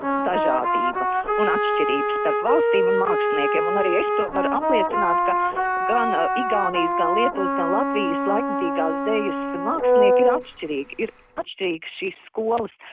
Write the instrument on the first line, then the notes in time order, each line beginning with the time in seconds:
trombone
0.00 C#4
0.31 D#4
0.63 F4
0.94 F#4
1.27 G#4
2.46 A#4
3.05 G#4
4.31 C#4
4.60 D#4
4.91 F4
5.55 F#4
6.73 F4
7.33 C#4
9.79 B3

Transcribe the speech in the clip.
dažādība un atšķirības starp valstīm un māksliniekiem. Un arī es to varu apliecināt, ka gan uh, Igaunijas, gan Lietuvas, gan Latvijas laikmetīgās dējas mākslinieki ir atšķirīgi. Ir atšķirīgas šīs skolas,